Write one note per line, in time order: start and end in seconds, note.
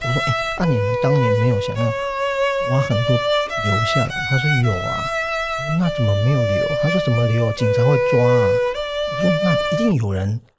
0.01 0.59 E5
0.61 1.75 B4
1.75 2.90 C#5
2.90 3.48 D5
3.49 4.07 E5
4.09 4.63 F#5
4.63 5.80 E5
5.83 7.58 D5
7.58 8.74 B4
8.74 9.90 D5